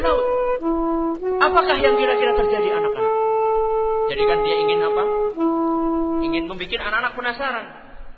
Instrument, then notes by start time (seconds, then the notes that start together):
saxophone
0.00 B4
0.58 E4
1.18 F#4
1.79 G#4
2.94 A4
4.14 G#4
5.33 E4